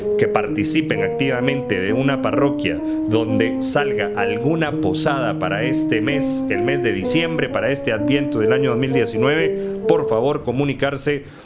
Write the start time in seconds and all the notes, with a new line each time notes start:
0.00 G#3
0.46 D#3
0.93 A#3
1.38 B3
1.87 C4
2.30 D4
2.77 D#4
3.27 C4
3.74 G#3
4.17 A#3
4.69 D#3
5.61 D#4
6.09 C4
6.53 F4
7.02 B3
7.49 C#4
7.96 D4
8.41 A3
8.90 A#3
9.13 A3
9.37 G3
9.82 A3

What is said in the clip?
que participen activamente de una parroquia donde salga alguna posada para este mes, el mes de diciembre, para este adviento del año 2019, por favor comunicarse